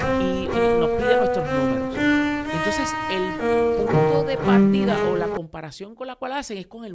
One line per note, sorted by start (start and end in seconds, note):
0.00 0.47 C4
0.51 0.99 A#3
0.99 1.46 B3
1.46 1.94 C4
1.96 2.45 D4
2.45 3.39 D#4
3.39 3.88 A#3
3.92 4.41 D#3
4.43 4.87 G3
4.87 5.36 G#3